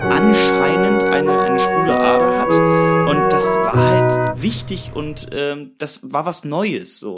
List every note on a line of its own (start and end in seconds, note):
0.00 1.87 F#3
0.00 1.25 C#4
0.00 1.85 A#4
0.00 1.24 F#5
1.25 2.48 F#4
1.25 1.89 C#5
1.85 2.46 B3
1.85 3.09 B4
1.85 2.19 D#5
2.19 3.74 C#5
2.46 3.08 E3
2.46 3.10 G#4
3.10 3.72 F#3
3.10 3.41 F#4
3.10 3.69 A#4
3.43 3.74 E4
3.69 4.35 B2
3.69 4.36 D#4
3.69 4.31 F#4
3.69 4.35 B4